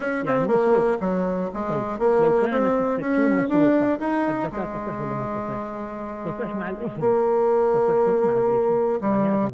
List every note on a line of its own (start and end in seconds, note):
0.00 0.25 C#4
0.25 0.47 C4
0.47 0.97 A#3
1.00 1.50 F#3
1.53 1.99 G#3
1.99 2.49 A#3
2.50 3.00 C4
3.00 3.48 C#4
3.48 3.98 D4
3.99 4.49 D#4
4.52 7.00 G#3
7.00 9.00 A#3
9.00 9.50 G3